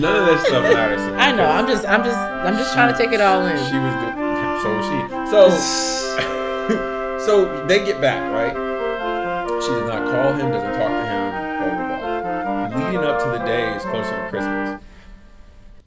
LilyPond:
<<
  \new Staff \with { instrumentName = "flute" } { \time 4/4 \tempo 4 = 130 b'4 d''4 b'4 c''4 | d''4 e''2 g''4~ | g''4 a''4 ais''4 g''4~ | g''4 e''2.~ |
e''4. f''4 e''4 f''8~ | f''8 d''4 ais'4 f''4.~ | f''8 g''4. f''4. dis''8 | d''4 c''2 ais'4 | }
  \new Staff \with { instrumentName = "oboe" } { \time 4/4 g'4 a'4. g'4 fis'8 | g'1 | c''4 d''2 c''4~ | c''1~ |
c''4. gis'8 ais'8 c''4.~ | c''8 ais'4 f'4 ais'4.~ | ais'4. c''4 a'8 ais'8 c''8 | f'4 g'4 a'4 g'4 | }
  \new Staff \with { instrumentName = "clarinet" } { \time 4/4 e'4 d'2 c'4 | b4 c'2 d'4 | e'4 f'2 e'4~ | e'4 g'2.~ |
g'4. f'4 g'4 f'8~ | f'4. d'4. dis'8 f'8 | d'8 dis'4. f'8 dis'8 d'8 c'8 | ais2 a4 d'4 | }
  \new Staff \with { instrumentName = "bassoon" } { \time 4/4 e4 fis4 g4 a4 | g4 c'2 b4 | c'4 d'4 g4 c'4~ | c'1~ |
c'4. cis'4 c'8 ais8 a8 | f8 ais4 ais,4 ais8 c'8 d'8 | ais8 dis'8 d'8 c'8 a8 f8 g8 a8 | ais4 e4 fis4 g4 | }
>>